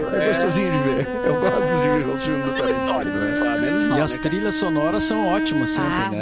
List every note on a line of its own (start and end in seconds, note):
0.00 1.00 C4
1.04 2.01 B3
2.01 3.01 C4
3.02 4.00 D4
4.00 6.00 D#4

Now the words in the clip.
É é. gostosinho de ver. Eu gosto de ver o filme do Tarantino, né? E as né, cara? trilhas sonoras são ótimas sempre, Ah, né?